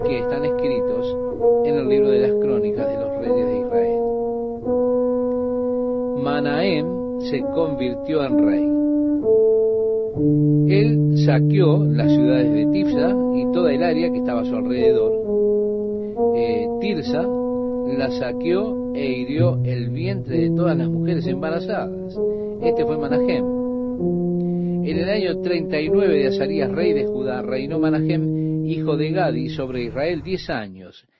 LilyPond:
\new Staff \with { instrumentName = "tuba" } { \time 4/4 \tempo 4 = 65 b4. ais8 gis4 cis'8 b8 | ais4 b2. | cis'4 d'4 a4 d4~ | d4 d'4 b2 |
a8 gis4 ais4 b4.~ | b4 b,4 e4 fis4 | gis8 ais8 b4 f4 fis4 | g4 gis4 dis2 | }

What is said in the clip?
que están escritos en el libro de las crónicas de los reyes de Israel. Manahem se convirtió en rey. Él saqueó las ciudades de Tifsa y toda el área que estaba a su alrededor. Eh, Tirsa la saqueó e hirió el vientre de todas las mujeres embarazadas. Este fue Manahem. En el año 39 de Azarías, rey de Judá, reinó Manahem, hijo de Gadi, sobre Israel diez años